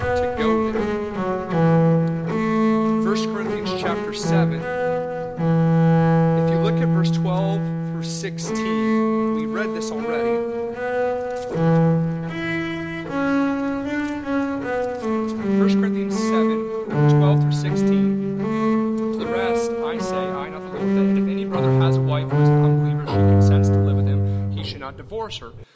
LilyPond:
\new Staff \with { instrumentName = "double bass" } { \time 4/4 \tempo 4 = 78 b8 a8 gis8 fis8 e4 a4~ | a8 gis16 fis16 gis8 e8 b4 e4~ | e2. a4~ | a4 ais4 b4 e4 |
e'4 cis'4 d'8 cis'8 b8 a8 | g4 a4 d4 g4 | a4 ais4 fis4 g4 | c4 d4 g,2 | }